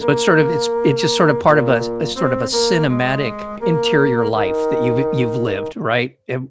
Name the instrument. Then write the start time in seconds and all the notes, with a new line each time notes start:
bassoon
0.00 A#3
1.46 A#2
2.14 C4
2.51 A#3
2.88 G#3
3.60 A#3
4.33 D#3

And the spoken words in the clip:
so it's sort of it's it's just sort of part of a, a, sort of a cinematic interior life that you've you've lived right, right.